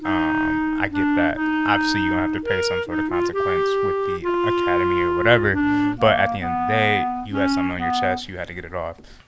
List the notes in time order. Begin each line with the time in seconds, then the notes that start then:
0.00 D#4
0.90 D4
1.33 D#4
2.43 A#4
2.87 D#4
3.09 F4
3.32 G4
4.21 F4
5.51 D4
5.96 A#3
6.39 B3
7.30 C#4
7.76 B3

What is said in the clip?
Um, I get that. Obviously, you're gonna have to pay some sort of consequence with the academy or whatever. But at the end of the day, you had something on your chest. You had to get it off.